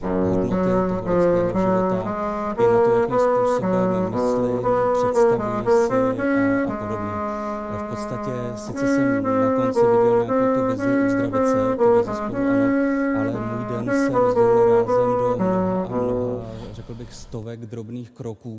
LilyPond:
\new Staff \with { instrumentName = "bassoon" } { \time 4/4 \tempo 4 = 117 fis,4 fis4 f4 fis4 | gis4 ais4 b4 fis4 | b,4 b4 ais8 gis8 ais8 c'8 | cis'4 gis2.~ |
gis4 cis'4 c'4 ais4 | c'4 cis'4 c'4 ais8 gis8 | cis'2 gis4 cis'8 b8 | ais4 b4 fis4 b,4 | }